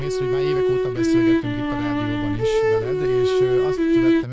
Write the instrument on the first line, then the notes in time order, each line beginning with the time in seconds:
viola
0.00 F#4
0.96 E4
1.42 D4
2.38 A4
2.83 F#4
3.77 E4